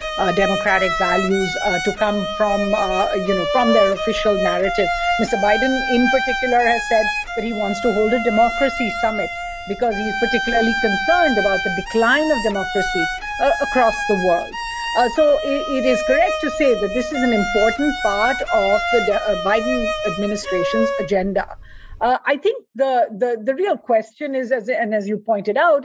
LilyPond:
\new Staff \with { instrumentName = "violin" } { \time 4/4 \tempo 4 = 91 dis''4 e''4 fis''4 dis''4~ | dis''4 d''4 dis''4 f''4 | g''2 gis''4 f''4~ | f''2. g''4~ |
g''2 ais''4 fis''4 | gis''2 ais''4 dis''4~ | dis''2 f''4 fis''4 | f''4 dis''2 cis''4 | }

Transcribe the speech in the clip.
uh, democratic values uh, to come from uh, you know from their official narrative. Mr. Biden, in particular, has said that he wants to hold a democracy summit because he's particularly concerned about the decline of democracy uh, across the world. Uh, so it, it is correct to say that this is an important part of the De- uh, Biden administration's agenda. Uh, I think the, the the real question is, as and as you pointed out,